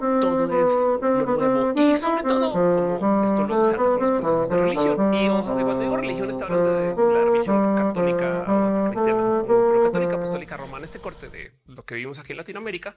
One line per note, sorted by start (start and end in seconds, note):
0.00 0.48 C4
0.48 0.98 B3
1.01 1.25 C4
1.25 1.37 B3
1.38 1.74 C4
1.74 1.99 D4
2.02 2.23 E4
2.23 2.48 C4
2.53 3.00 F3
3.00 3.49 G3
3.49 3.73 A3
3.76 3.98 B3
3.98 4.21 C4
4.21 4.46 E3
4.49 4.74 F3
4.74 4.96 D3
4.96 5.44 G3
5.44 6.43 C3
6.48 6.95 F3
6.95 7.45 A#3
7.46 7.94 G3
7.94 8.44 F3
8.46 8.94 G3
8.94 9.43 A3
9.47 9.92 A#3
9.92 10.41 F3